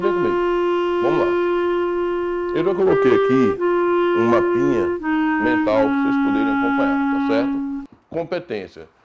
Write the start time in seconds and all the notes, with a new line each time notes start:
0.00 F4
2.86 G4
3.57 F4
4.99 D#4
5.69 C#4